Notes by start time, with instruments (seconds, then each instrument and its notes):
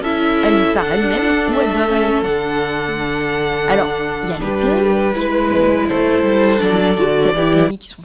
0.00 cello C#4, viola E4, violin A4 E5
0.76 cello D4, viola D4, violin F#5
1.49 cello A3, violin E5
1.87 viola C#4
2.22 cello D3, viola D4, violin F#5
4.40 cello G3, violin G4 B4
5.14 cello G#3, viola E4, violin B4
5.87 cello A3, violin A4 C5
6.23 cello G3
6.58 cello F#3, viola D4, violin D5
6.96 cello D3, viola F#4
7.34 cello E3, viola E4, violin G4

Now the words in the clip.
elles, par elles-mêmes où elles doivent aller. quoi. Alors, il y a les PMI euh, qui existent, il y a des PMI qui sont